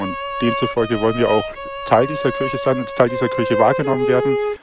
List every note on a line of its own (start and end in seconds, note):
0.00 0.76 C#5
0.77 1.53 D#5
1.54 3.06 C#5
3.06 3.82 C5
3.83 4.56 G#4